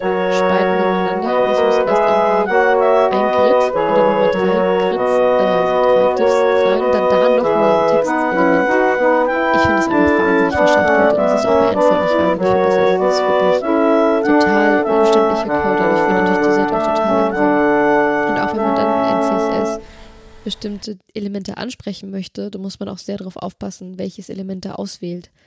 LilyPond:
<<
  \new Staff \with { instrumentName = "clarinet" } { \time 4/4 \tempo 4 = 97 cis''2 dis''4 e''4 | fis''8 e''8 dis''4 cis''2 | dis''2 cis''4 dis''4 | e''4 fis''2 g''4 |
a''4 fis''4 e''4 d''4 | cis''4 d''4 e''4 fis''4 | e''4 fis''2 e''4 | fis''2 e''2 | }
  \new Staff \with { instrumentName = "horn" } { \time 4/4 ais'2 b'2 | cis''4 b'2 ais'4 | b'2 cis''4 b'4~ | b'1 |
a'4 d''4. cis''8 b'4 | ais'4 b'4 a'2~ | a'1~ | a'1 | }
  \new Staff \with { instrumentName = "saxophone" } { \time 4/4 fis'2. gis'4 | fis'2 gis'4 fis'4~ | fis'1 | gis'4 dis'8 e'8 fis'8 dis'8 e'4~ |
e'4 d'8 cis'8 b8 cis'8 d'8 e'8 | fis'2 e'4 d'4 | cis'4 d'2~ d'8 cis'8 | d'2 cis'2 | }
  \new Staff \with { instrumentName = "bassoon" } { \time 4/4 fis2 b8 ais8 gis4 | ais4 b4 e4 fis4 | b,4 b4 ais4 b4 | e4 b8 cis'8 dis'8 b8 e'4 |
d'8 cis'8 b8 a8 gis8 ais8 b4 | fis4 b4 cis'4 d'4 | a4 d8 e8 fis8 d8 a4 | d2 a2 | }
>>